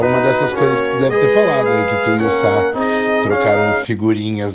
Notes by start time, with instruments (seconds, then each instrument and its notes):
0.00 tuba B3, trombone D#4, horn F#4, trumpet B4
0.52 tuba A#3, trombone C#4, trumpet C#5
1.07 tuba G#3, trombone G#4, horn B4, trumpet D#5
1.64 trumpet F5
2.18 tuba A#3, trombone C#4, horn A#4, trumpet F#5
2.73 tuba C4, trombone D#4, horn G#4, trumpet D#5
3.30 trombone C#4, tuba C#4, trumpet F5
3.54 trombone D#4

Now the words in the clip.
uma dessas coisas que tu deve ter falado aí, que tu e o Sá trocaram figurinhas